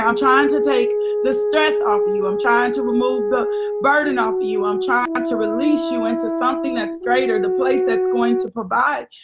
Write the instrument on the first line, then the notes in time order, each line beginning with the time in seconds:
horn
0.00 G#4
4.01 F#4
5.00 E4
7.00 F#4